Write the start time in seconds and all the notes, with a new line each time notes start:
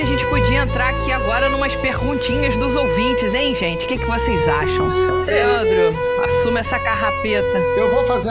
0.00 B4
0.68 C#5
1.98 B4
3.97 A#4
4.61 F#4
5.27 G#4
5.60 A4
5.94 B4
6.64 C#5
7.27 B4